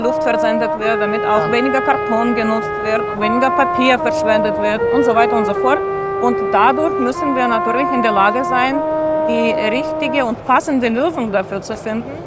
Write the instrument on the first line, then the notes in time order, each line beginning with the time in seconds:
trombone
0.00 D#4
0.81 G#4
3.20 F4
3.97 D#4
4.77 A#4
5.15 G#4
5.54 G4
7.13 F4
8.70 D#4